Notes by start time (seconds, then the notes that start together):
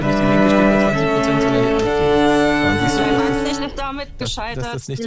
0.00 G3 D4 B4 E5
0.92 A3 C#4 A4
1.83 D3 D4 F#5
2.78 C#4